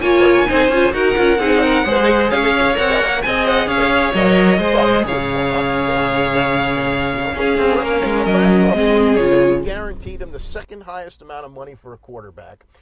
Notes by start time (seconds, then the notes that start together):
0.00 A#3 F4 C#5 G#5
0.47 C4 D#4 C5
0.69 C#4 F4
0.92 D#4 F#4 A#4 F#5
1.15 C#4 F4
1.38 C4 D#4 G#4
1.62 A#4
1.84 G#3 G#4 C5
2.30 C#4 C#5 F5
2.74 C4 A#4 F#5
3.00 A#3
3.22 C4 G#4 D#5 G#5
3.47 F#5
3.66 C#4 C#5 F5
4.13 F#3 A#4 D#5
4.58 G#3 G#4 C5
5.04 C#3 C#5 F5
7.34 C#4 G#4
7.57 C4
7.78 A#3 A#4
8.03 G#3
8.25 F#3 D#5
8.72 G#3 C4 G#4
9.15 C#3 F4 C#5